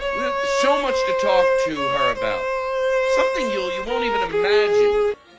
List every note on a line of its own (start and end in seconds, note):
0.00 0.85 C#5
0.85 1.71 C5
1.75 2.15 C#5
2.15 3.86 C5
3.86 4.29 A#4
4.31 5.14 G#4